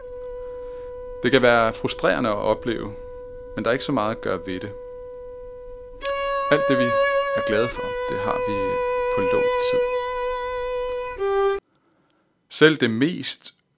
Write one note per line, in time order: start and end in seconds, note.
0.00 6.00 B4
6.01 7.73 C#5
7.74 11.17 B4
11.17 11.59 G4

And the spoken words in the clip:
Det kan være frustrerende at opleve, men der er ikke så meget at gøre ved det. Alt det, vi er glade for, det har vi på lånt tid. Selv det mest